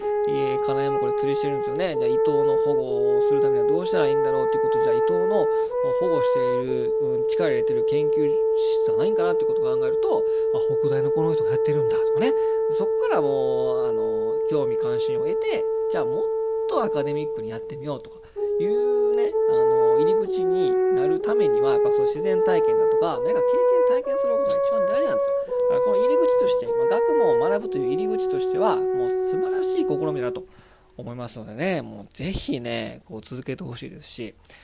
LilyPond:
\new Staff \with { instrumentName = "horn" } { \time 4/4 \tempo 4 = 63 gis'2 a'4 gis'4 | a'2 b'4 a'4~ | a'1~ | a'1~ |
a'2.~ a'16 gis'8.~ | gis'16 a'4 fis'4 gis'4 a'8.~ | a'16 b'4 cis''4. b'4~ b'16 | ais'4 fis'2. | }